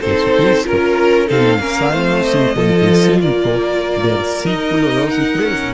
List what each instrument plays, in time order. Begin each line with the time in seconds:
0.00 cello C4, viola D#4, violin A4 C5
0.63 cello C#4, viola F4, violin A#4
1.26 cello C4, viola D#4, violin A4 F5
1.58 cello A#3, viola C#4, violin A#4
1.91 cello A3, viola C4, violin C5
2.23 violin D#5
2.55 cello F3, viola F4, violin A4
3.19 cello A#3, violin A#4 D5
4.45 cello D#4, viola D#4, violin D#5
5.09 violin F#5
5.43 cello C#4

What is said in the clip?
Jesucristo. En el Salmo 55, versículo 2 y 3